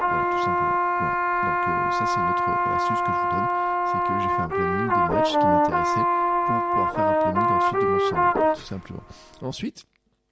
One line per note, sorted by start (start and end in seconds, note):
0.00 4.49 F4
4.50 4.89 G4
4.89 5.10 F4
5.11 5.31 D#4
5.31 5.71 D4
5.71 6.94 F4
6.94 7.35 D#4
7.35 7.73 F4
7.73 8.14 G4
8.15 8.36 F4
8.37 8.57 D#4